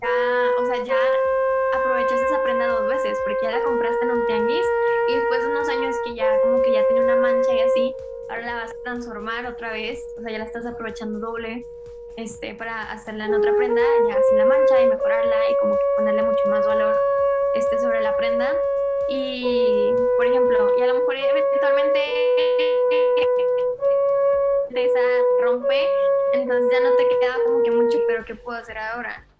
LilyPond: \new Staff \with { instrumentName = "horn" } { \time 4/4 \tempo 4 = 68 b'4 c''2. | ais'2. c''4~ | c''4 ais'2.~ | ais'2. gis'8 ais'8 |
c''4 cis''2.~ | cis''2 b'2 | cis''4 b'2 cis''4 | b'4 cis''4 b'4 ais'4 | }